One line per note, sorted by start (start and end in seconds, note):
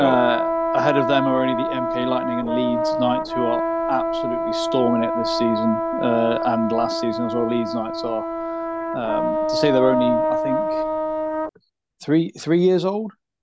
0.00 2.45 E4
2.45 3.26 D#4
3.26 9.01 E4
9.06 11.49 D#4